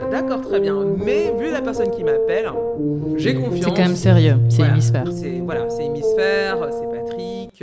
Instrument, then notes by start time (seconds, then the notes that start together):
tuba
0.00 C4
0.48 G3
0.99 G#3
1.24 A#3
1.49 C4
1.75 A#3
2.00 A3
2.53 A#3
2.75 D3
3.01 D#3
3.22 C3
3.49 F3
4.02 A#2
5.00 F3
5.51 A#3
6.00 A3
6.49 A#3